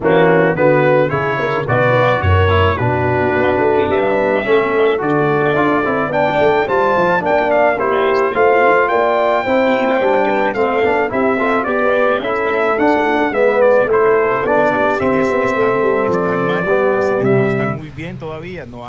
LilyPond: <<
  \new Staff \with { instrumentName = "trumpet" } { \time 4/4 \tempo 4 = 108 fis'4 b'4 cis''4 d''4 | cis''4 b'2 e''4~ | e''4 d''2 g''4 | a''4 g''8 f''8 c''4 f''4 |
g''2. f''4 | e''4 d''4 e''4 fis''4 | e''8 d''8 c''4 d''4 e''4~ | e''4 d''2 e''4 | }
  \new Staff \with { instrumentName = "horn" } { \time 4/4 cis'4 fis'4 gis'8 ais'8 b'4 | ais'4 fis'2 b'4 | a'2. d''4 | c''4 d''4 g'4 c''4 |
d''4 c''4. b'8 a'4 | g'8 a'8 b'4 a'2 | b'4 a'4. g'4. | a'2 g'2 | }
  \new Staff \with { instrumentName = "trombone" } { \time 4/4 ais4 b4 e'4 fis'4~ | fis'8 e'8 d'2. | cis'4 fis'4 f'8 e'8 d'4 | f'4 d'4 e'4 f'4~ |
f'4 e'4 d'4 c'8 d'8 | e'8 f'8 g'4 e'4 d'4 | b4 e'4 d'4 c'4~ | c'2 b4 g4 | }
  \new Staff \with { instrumentName = "tuba" } { \time 4/4 e4 d4 cis4 b,4 | fis,4 b,4 b8 a8 g4 | a4 d4 d'8 c'8 b8 a8 | g8 f8 ais2 a4 |
ais4 c'4 g4 a8 b8 | c'4 b4 cis'4 d'4 | gis4 a4 b4 c'8 b8 | a8 g8 f4 g4 c4 | }
>>